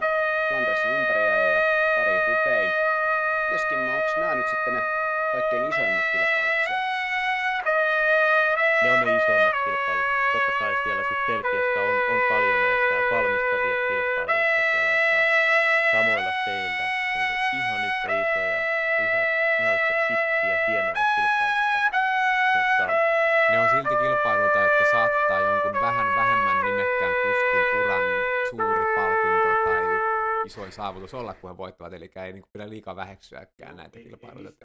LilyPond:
\new Staff \with { instrumentName = "trumpet" } { \time 4/4 \tempo 4 = 63 dis''1~ | dis''2 e''4 fis''4 | dis''4 e''8 dis''8 cis''2 | b'2. e''4~ |
e''4 fis''2 e''4~ | e''2 gis''4 fis''4 | e''4 d''2 cis''4 | b'2 a'2 | }